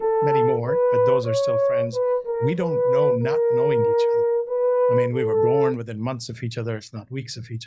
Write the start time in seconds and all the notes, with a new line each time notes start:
0.00 A4
0.64 B4
1.23 C#5
1.92 B4
2.24 A#4
2.57 B4
3.20 A#4
4.46 B4
5.12 A4